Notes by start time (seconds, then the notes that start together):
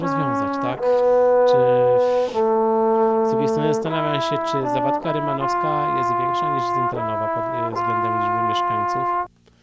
0.00 C#4
0.78 B3
2.31 A3
3.89 E4
4.63 D4
5.03 E4
5.40 F4
6.95 E4
7.74 F4